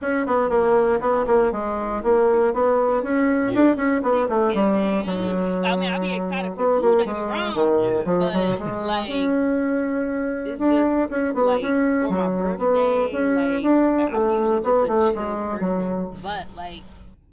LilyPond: \new Staff \with { instrumentName = "bassoon" } { \time 4/4 \tempo 4 = 119 cis'8 b8 ais4 b8 ais8 gis4 | ais4 b4 cis'4 d'8 cis'8 | b8 a8 g4 fis2~ | fis4 b8 ais8 gis4 dis4 |
f8 fis8 gis4 cis'2~ | cis'4 d'4 cis'8 b8 cis'4 | fis4 b4 cis'4 d'4 | a4 b8 a8 gis4 fis4 | }